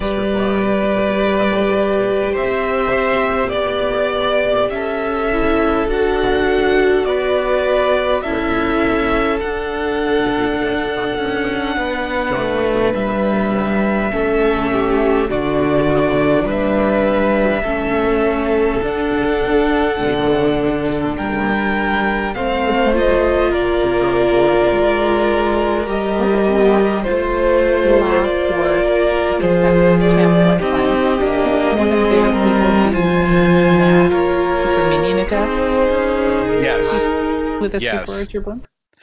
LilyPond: <<
  \new Staff \with { instrumentName = "violin" } { \time 4/4 \tempo 4 = 51 d''2 e''4 d''4 | e''4 fis''4 d''4 e''4 | fis''2. e''4~ | e''4 d''4 e''2 |
fis''2 g''4 f''8 dis''8 | d''2 dis''4 c''4 | d''4 c''8 d''8 dis''2 | gis''4 cis''4 c''4 ais'4 | }
  \new Staff \with { instrumentName = "violin" } { \time 4/4 b'2 c''4 d''4 | a'2 b'4 a'4~ | a'2 b'2 | a'8 g'8 fis'4 b'4 a'4~ |
a'2 ais'4 c''4 | ais'2. c''4~ | c''8 ais'8 gis'4 g'4 gis'8 ais'8 | c''4 ais'4 gis'2 | }
  \new Staff \with { instrumentName = "viola" } { \time 4/4 g'1~ | g'8 e'8 fis'2 e'4 | d'1 | cis'4 d'2 cis'4 |
d'2. c'8 f'8~ | f'2 g'4 f'4~ | f'2 dis'8 d'8 c'4 | f'2 dis'2 | }
  \new Staff \with { instrumentName = "cello" } { \time 4/4 g2 c'4 b4 | cis'4 d'4 b4 cis'4 | d'4. cis'8 b8 a8 g4 | a4 d4 g4 a4 |
d'4 d4 g4 a4 | ais4 gis4 g4 a4 | ais4 f4 c'8 ais8 gis8 g8 | f4 ais4 c'8 cis'8 dis'4 | }
>>